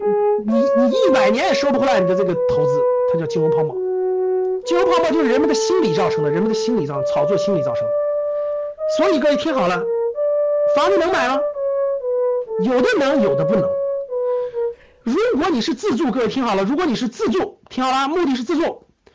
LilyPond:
\new Staff \with { instrumentName = "horn" } { \time 4/4 \tempo 4 = 130 gis'4 cis''4 c''4 cis''4~ | cis''4 b'2 ais'4 | fis'2 b'4 a'4~ | a'2. d''4~ |
d''2. dis''4 | d''8 c''8 ais'4 d''2 | e''8 d''8 cis''4 b'4 a'8 b'8 | cis''2~ cis''8 b'4 ais'8 | }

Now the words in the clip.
你你一百年也收不回来你的这个投资，它叫金融泡沫。金融泡沫就是人们的心理造成的，人们的心理上炒作心理造成的。所以各位听好了，房子能买吗？有的能，有的不能。如果你是自住，各位听好了，如果你是自住，听好了，目的是自住。